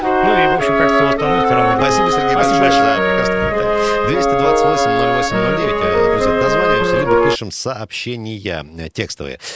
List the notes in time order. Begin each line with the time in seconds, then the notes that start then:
0.00 D#4 F#4 C5 F#5
0.57 C#4 G#4 C#5 E5
1.15 C4 A4 D#5 F#5
1.48 C#5
1.75 G#4 D#5 G#5
2.10 F#5
2.36 C#4 C#5 F5
2.94 F#3 A#4 D#5
3.50 G#3 G#4 C5
4.09 C#3 C#5 F5
4.42 D#3
4.72 C#3
5.30 F#3 A#4 D#5
5.58 G#3 G#4
5.92 A#3
6.17 C4 C5
6.46 G#3
6.77 F3 C#5
7.05 A#3 F4 A#4
7.20 G#4